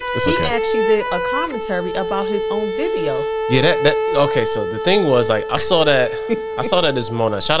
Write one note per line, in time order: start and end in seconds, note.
0.00 0.49 B4
0.51 0.99 A4
0.99 1.49 B4
1.51 7.56 A4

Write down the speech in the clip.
It's he okay. actually did a commentary about his own video. Yeah, that that okay. So the thing was like I saw that I saw that this morning. Shout